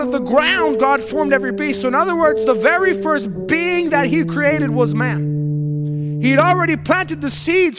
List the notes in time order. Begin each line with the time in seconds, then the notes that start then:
0.00 B3
0.55 A3
1.10 G3
2.23 A3
2.78 G3
3.34 F#3
3.89 E3
4.44 D3